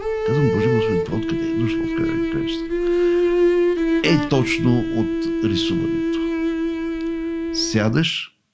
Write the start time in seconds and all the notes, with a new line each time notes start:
0.00 A4
1.10 E4
2.69 F4
3.76 E4
4.03 D4
4.31 E4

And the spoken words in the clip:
казвам, Боже Господи, това откъде е дошло в края? Е точно от рисуването. Сядаш,